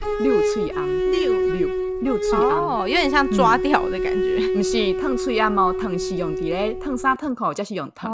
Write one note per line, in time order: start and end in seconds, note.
0.02 0.70 G#4
0.70 2.05 F#4
2.05 2.73 G#4
2.73 7.16 F#4